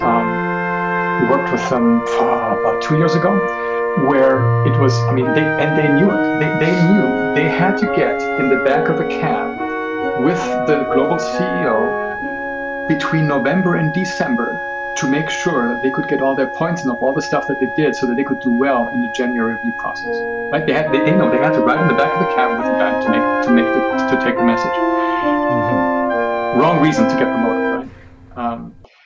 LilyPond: <<
  \new Staff \with { instrumentName = "trumpet" } { \time 4/4 \tempo 4 = 69 c''2 d''2~ | d''2 g''4 fis''4~ | fis''4 f''4 fis''2~ | fis''4 gis''2.~ |
gis''1~ | gis''1~ | gis''4 g''4 gis''4 g''4 | a''2 g''2 | }
  \new Staff \with { instrumentName = "horn" } { \time 4/4 a'2 ais'2~ | ais'1 | gis'2. ais'4 | dis''2 cis''2~ |
cis''1~ | cis''1 | c''4 ais'4 c''2~ | c''4 d''2 c''8 ais'8 | }
  \new Staff \with { instrumentName = "trombone" } { \time 4/4 f'1~ | f'2 dis'2~ | dis'4 cis'2 fis'4~ | fis'2 f'2~ |
f'1~ | f'1 | dis'4 f'4 dis'8 f'8 g'8 e'8 | f'2. e'4 | }
  \new Staff \with { instrumentName = "tuba" } { \time 4/4 f2 ais2~ | ais4 ais,4 dis4 dis'4 | c'4 cis'4 ais4 dis'8 cis'8 | b8 ais8 b8 gis8 cis'2~ |
cis'1~ | cis'2. ais4 | dis'4 cis'4 c'8 d'8 e'8 c'8 | f'8 e'8 d'8 c'8 ais4 c'4 | }
>>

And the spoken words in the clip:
Um, we worked with them uh, about two years ago, where it was. I mean, they and they knew it. They they knew they had to get in the back of a cab with the global CEO between November and December to make sure that they could get all their points and of all the stuff that they did so that they could do well in the January review process. Right? They had they, they know they had to ride in the back of the cab with the guy to make to make the to take the message. Mm-hmm. Wrong reason to get promoted, right? Um,